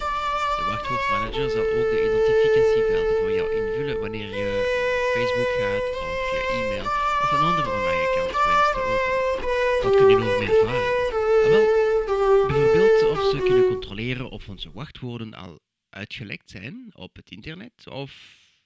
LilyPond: \new Staff \with { instrumentName = "viola" } { \time 4/4 \tempo 4 = 139 d''2 cis''4 a'4~ | a'1~ | a'2 b'2~ | b'4.~ b'16 c''2 d''16~ |
d''4.~ d''16 c''4. d''8.~ | d''16 c''4. b'4 g'4 b'16~ | b'16 a'8 b'4 a'2~ a'16 | g'4 a'4. g'8 fis'4 | }